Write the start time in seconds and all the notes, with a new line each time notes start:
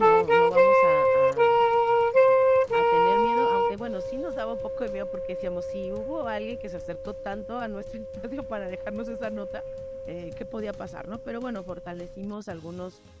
0.00 A4
0.27 A#4
0.54 C5
1.36 A#4
2.13 C5
2.69 A#4
3.74 C5